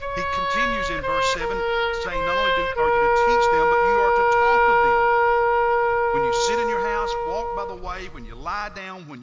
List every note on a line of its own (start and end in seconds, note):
0.00 1.02 C#5
1.02 1.36 C5
1.39 2.08 A#4
2.11 2.75 C5
2.75 7.75 A#4